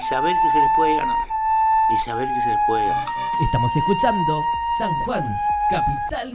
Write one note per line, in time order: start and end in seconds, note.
0.00 0.98 A5
0.98 1.24 A#5
1.28 2.04 A5
2.05 3.05 G#5
3.05 5.08 A#5
5.09 6.09 G#5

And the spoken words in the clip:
saber que se les puede ganar y saber que se les puede ganar. Estamos escuchando San Juan, capital